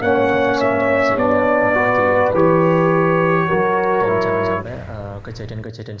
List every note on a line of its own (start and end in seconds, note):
0.00 1.15 A#3
0.00 1.17 C#4
0.00 1.74 C#5
0.00 0.59 F#5
0.60 1.18 E5
1.16 2.31 B3
1.16 1.74 D4
1.16 2.33 D5
1.74 2.31 F#4
1.74 3.47 B4
2.33 3.49 E3
2.33 3.49 G4
2.33 4.66 C#5
3.47 4.66 F#3
3.47 4.06 F#4
3.47 4.62 A#4
4.06 4.64 E4